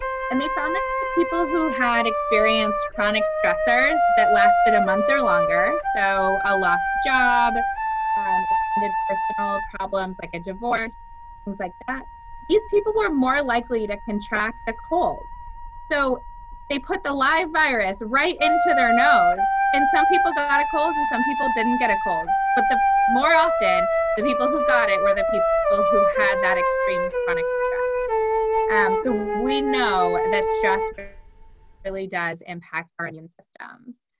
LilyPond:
\new Staff \with { instrumentName = "flute" } { \time 4/4 \tempo 4 = 62 c''2 d''4 dis''4 | f''4 d''4 g''2 | a''2 ais''2~ | ais''1~ |
ais''2. f''4 | g''4 a''2 g''4 | e''4 d''4 e''8 d''8 c''4 | b'4 a'4 gis'4 a'4 | }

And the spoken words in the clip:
And they found that people who had experienced chronic stressors that lasted a month or longer, so a lost job, um, extended personal problems like a divorce, things like that, these people were more likely to contract the cold. So they put the live virus right into their nose, and some people got a cold and some people didn't get a cold. But the more often, the people who got it were the people who had that extreme chronic stress. Um, so we know that stress really does impact our immune systems.